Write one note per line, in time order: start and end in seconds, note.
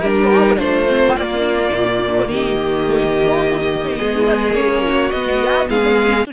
0.00 0.57 G3
0.00 0.31 D4
0.00 0.57 G4
0.00 0.57 A#4
0.31 0.58 D#4
0.58 1.15 A3
0.58 0.86 D4
0.58 2.31 F4
0.58 1.16 C5
0.87 1.16 C4
1.16 3.98 A#3
1.16 1.72 A#3
1.16 2.29 D5
1.72 2.28 A#2
2.28 3.98 D#3
2.28 3.98 G4
2.28 4.55 D#5
3.98 4.55 G#3
3.98 4.54 B3
3.98 4.83 G#4
4.54 5.11 A#3
4.54 5.11 C#4
4.54 5.10 C#5
4.87 5.69 F#4
5.10 5.68 B3
5.10 6.25 B3
5.10 5.67 D#5
5.69 6.25 G#3
5.69 6.25 G#4
5.69 6.25 F5